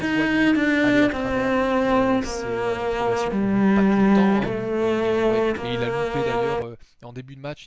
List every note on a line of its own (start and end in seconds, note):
0.00 0.55 D#4
0.55 1.10 D4
1.12 2.23 C4
2.23 3.31 A#3
3.31 4.42 G3
4.44 5.55 A3
5.56 6.62 A#3